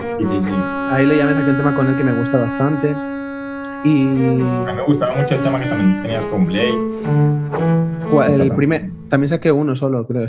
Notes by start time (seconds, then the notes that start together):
0.00 A#3
0.23 F#3
0.49 C#4
4.16 A#3
4.38 F#3
5.12 B3
5.33 C#4
5.60 D4
6.11 G#3
6.57 A3
7.05 D3
7.57 E3
8.05 A3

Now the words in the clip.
Sí, sí, Ahí le llamé, saqué un tema con él que me gusta bastante. Y... A mí me gustaba mucho el tema que también tenías con Blade. El primer, también saqué uno solo, creo.